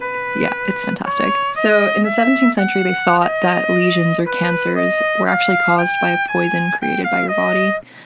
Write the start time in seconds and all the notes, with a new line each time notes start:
0.00 B4
1.04 C#5
1.55 D#5
2.04 E5
2.57 F#5
3.22 D#5
4.25 B4
4.75 D#5
5.27 F5
5.78 G5
6.28 G#5
6.81 G5
7.03 F5
7.28 D#5